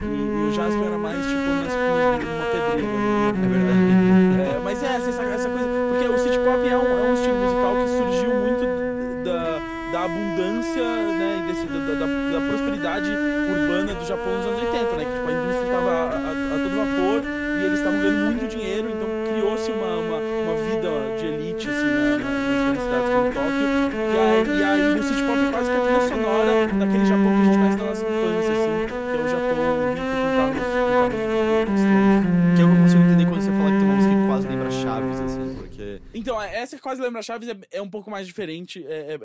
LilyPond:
\new Staff \with { instrumentName = "cello" } { \time 4/4 \tempo 4 = 54 gis4 cis'8 b8 ais8 gis8 fis4 | b1~ | b8 e'2 cis'4 d'8~ | d'8 ais4 b4 cis'4 d'8~ |
d'8 a2. d'8 | cis'8 b8 cis'8 a8 d'8 cis'8 b8 a8 | g4 a4 b4 c'8 b8 | a8 g8 f4 g4 c4 | }